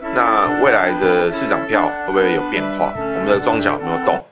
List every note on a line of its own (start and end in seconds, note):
0.00 0.42 C#4
0.00 0.42 E4
0.00 0.85 A4
0.00 0.42 E5
0.43 1.27 D4
0.43 0.85 D4
0.43 0.84 F#5
0.84 1.27 B3
0.84 1.25 B4
0.84 1.26 G5
1.25 1.69 C#4
1.25 1.67 E4
1.25 2.09 A4
1.25 1.69 E5
1.67 2.93 D4
1.67 2.12 D4
1.67 2.53 F#5
2.12 2.53 B3
2.12 2.95 B4
2.53 2.95 G3
2.53 3.35 E5
2.95 3.37 A3
2.95 3.38 C#4
2.95 3.57 A4
3.35 4.00 D3
3.35 3.78 D4
3.35 3.56 F#5
3.57 3.78 G4
3.57 3.78 E5
3.78 4.20 C4
3.78 4.20 A4
3.78 4.20 F#5
4.00 4.10 E3
4.12 4.20 F#3